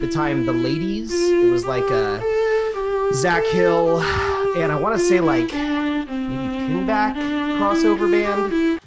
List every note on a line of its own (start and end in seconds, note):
0.00 1.08 E4
1.09 1.62 F4
1.62 2.17 G4
2.20 2.73 A4
2.73 3.28 G4
3.32 3.86 A4
3.86 4.94 G4
4.94 5.22 F4
5.22 5.50 E4
5.51 6.06 D4
6.07 7.14 C4
7.14 7.69 D4
7.69 7.97 E4
7.98 8.24 F4
8.24 8.50 G4
8.50 8.78 E4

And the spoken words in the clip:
the time. The Ladies. It was like a Zach Hill, and I want to say like maybe Pinback crossover band